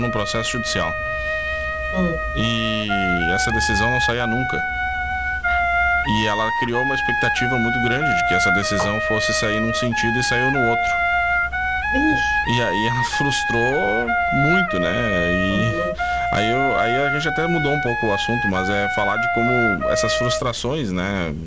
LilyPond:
\new Staff \with { instrumentName = "trumpet" } { \time 4/4 \tempo 4 = 94 dis''1~ | dis''8 f''8 fis''8 gis''4 fis''4.~ | fis''8 f''4 ais''4 gis''4 fis''8~ | fis''8 f''4 dis''2 gis''8~ |
gis''8 f''4. fis''8 gis''4 ais''8~ | ais''8 gis''4 fis''8 f''4 dis''4~ | dis''4 f''2 fis''4 | gis''4 fis''4 f''4 dis''4 | }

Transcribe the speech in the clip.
num processo judicial. Hum. E essa decisão não saía nunca. E ela criou uma expectativa muito grande de que essa decisão fosse sair num sentido e saiu no outro. Vixe. E aí ela frustrou muito, né? E uhum. aí, eu, aí a gente até mudou um pouco o assunto, mas é falar de como essas frustrações, né?